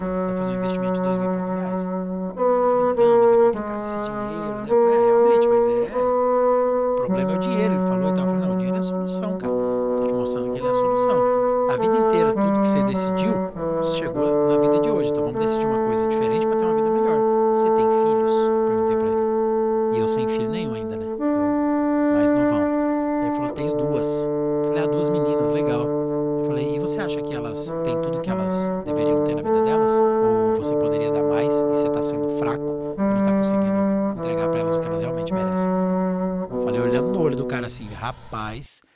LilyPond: \new Staff \with { instrumentName = "bassoon" } { \time 4/4 \tempo 4 = 51 fis2 b8 ais8 gis4 | ais4 b4 fis2 | b,4 b4 a8 g8 fis8 e8 | d4 a2.~ |
a2 d'2 | d2.~ d8 e8 | fis8 d8 a4 d2 | g4 e4 fis4 b,4 | }